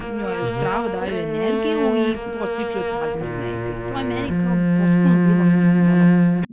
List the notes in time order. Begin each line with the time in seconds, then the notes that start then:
0.00 A#3
1.10 A3
2.14 A#3
3.21 A#2
4.29 F3